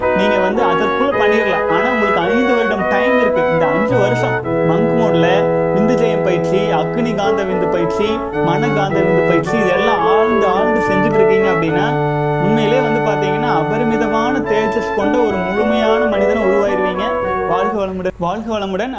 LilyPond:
<<
  \new Staff \with { instrumentName = "trumpet" } { \time 4/4 \tempo 4 = 108 b'4 cis''4 dis''4 e''4 | fis''4 dis''4 fis''8 e''8 fis''4 | e''1~ | e''2. fis''4 |
e''4 d''4 cis''4 d''4 | e''4 fis''2.~ | fis''2 a''4 fis''4~ | fis''4 e''4 d''8 cis''4. | }
  \new Staff \with { instrumentName = "horn" } { \time 4/4 fis'2 b'2 | cis''4 b'2~ b'8 a'8 | gis'1~ | gis'4 a'2. |
gis'4 a'8 b'8 a'2~ | a'1~ | a'1 | d''4. cis''8 b'4~ b'16 ais'8. | }
  \new Staff \with { instrumentName = "trombone" } { \time 4/4 dis'4 cis'4 gis'2 | fis'4. e'4 cis'8 dis'4 | b1~ | b4 cis'8 d'8 e'8 cis'8 d'8 cis'8 |
b4 fis'4 e'4 d'4~ | d'8 cis'8 d'2.~ | d'2 e'4 d'8 e'8 | fis'4 b8 cis'8 d'8 e'8 fis'4 | }
  \new Staff \with { instrumentName = "tuba" } { \time 4/4 b4 ais4 gis2 | ais4 b2 b,4 | e1~ | e4 a8 b8 cis'8 a8 d4 |
e4 fis8 gis8 a8 g8 fis8 d8 | a4 d2.~ | d4 d'4 cis'4 d'8 cis'8 | b8 a8 gis8 ais8 b4 fis4 | }
>>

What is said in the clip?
நீங்கள் வந்து அதற்குள்ளே பண்ணிடலாம் ஆனால் உங்களுக்கு ஐந்து வருடம் டைம் இருக்குது இந்த அஞ்சு வருஷம் மங்க் மோடில் விந்து ஜெயம் பயிற்சி அக்னி காந்த விந்து பயிற்சி மன காந்த விந்து பயிற்சி இதெல்லாம் ஆழ்ந்து ஆழ்ந்து செஞ்சுட்டு இருக்கீங்க அப்படின்னா உண்மையிலே வந்து பார்த்தீங்கன்னா அபரிமிதமான தேஜஸ் கொண்ட ஒரு முழுமையான மனிதனை உருவாயிருவீங்க. வாழ்க வளமுடன் வாழ்க வளமுடன்.